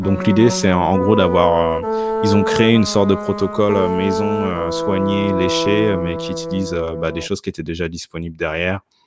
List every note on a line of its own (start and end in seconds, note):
0.02 0.90 F#3
0.90 1.81 B3
1.81 2.71 A3
2.71 3.62 G#3
3.67 4.52 A3
4.52 7.25 E3